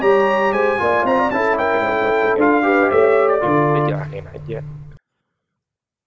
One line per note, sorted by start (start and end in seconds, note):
0.00 0.52 G3
0.00 0.78 G4
0.00 0.53 C#5
0.00 0.52 A#5
0.52 0.78 G#3
0.52 0.79 C5
0.52 1.05 G#5
0.78 1.03 A#3
0.78 1.30 F4
0.78 1.06 D5
1.03 1.30 C4
1.03 1.18 C5
1.03 1.30 A#5
1.18 1.31 D5
1.30 2.36 C#4
1.30 2.38 E4
1.30 1.58 A4
1.30 1.56 A5
1.57 1.84 A#4
1.57 2.36 G5
1.85 2.64 A4
2.36 2.89 D4
2.36 2.62 F4
2.36 2.91 F5
2.62 3.41 G4
2.62 2.88 B4
2.88 3.43 A3
2.88 3.40 C#5
2.88 3.28 E5
3.28 3.94 D5
3.41 3.97 D3
3.41 3.93 F4
3.41 3.96 A4